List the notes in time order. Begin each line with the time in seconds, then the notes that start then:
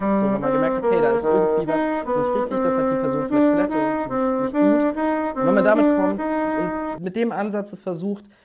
0.00 G3
0.41 C4
0.81 A#3
1.21 D#3
1.66 D#4
2.05 B3
2.49 C4
3.29 D4
3.69 D#4
4.09 C4
4.52 D4
4.95 D#4
5.34 C4
5.73 D4
6.17 D#4